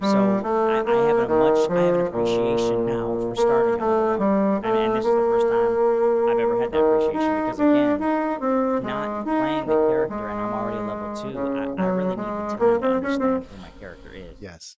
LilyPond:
\new Staff \with { instrumentName = "bassoon" } { \time 4/4 \tempo 4 = 143 g4 a4 ais4 dis4 | f4 ais,2. | ais4 a4 g4 a4 | ais1 |
dis4 dis'4 d'4 dis'4 | c'4 gis4 dis'4 dis4 | gis2. cis4 | fis4 gis4 ais8 c'8 cis'8 c'8 | }